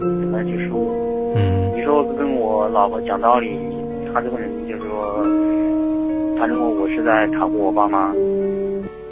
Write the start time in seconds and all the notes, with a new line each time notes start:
0.00 F3
0.71 A#3
5.15 D#4
8.11 G3